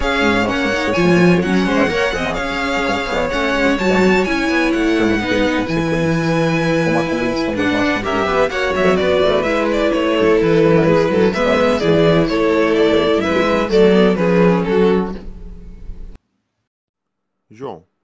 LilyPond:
<<
  \new Staff \with { instrumentName = "violin" } { \time 4/4 \tempo 4 = 127 f''4 fis''4 gis''4 fis''4~ | fis''4 f''2 fis''4 | a''4 gis''4 fis''2 | gis''1 |
fis''4 e''4 fis''8 e''8 d''4 | e''8 d''8 cis''4 b'2 | e''4 d''4 cis''4 d''4 | e''4 d''4 b'4 a'4 | }
  \new Staff \with { instrumentName = "violin" } { \time 4/4 cis''2.~ cis''8 c''8 | cis''8 dis''8 cis''2.~ | cis''2. b'4~ | b'1~ |
b'4 ais'8 b'8 cis''4 b'4~ | b'4. a'4. gis'8 a'8 | b'4 gis'4 a'2 | b'4 a'4 gis'4 fis'4 | }
  \new Staff \with { instrumentName = "viola" } { \time 4/4 gis'4 cis'8 dis'8 f'4 cis'4 | ais'8 gis'2~ gis'8 cis'4 | fis'4 e'2 dis'4 | e'1 |
d'4 g'4 fis'2 | e'1 | b4 e'2.~ | e'4 a8 b8 cis'2 | }
  \new Staff \with { instrumentName = "cello" } { \time 4/4 cis'4 ais4 f4 fis8 gis8 | ais8 c'8 cis'4. b8 a8 gis8 | fis4 cis'8 b8 a4 b4 | e2. e'4 |
d'4 cis'8 b8 ais8 fis8 b8 a8 | gis4 a4 e4. fis8 | gis4 e4 a2 | gis4 fis4 f4 fis4 | }
>>